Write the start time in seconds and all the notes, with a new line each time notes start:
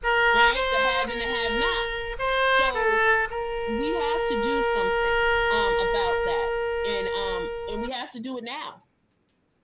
0.03 A#4
0.54 C5
1.07 A#4
2.18 C5
2.73 A4
3.30 A#4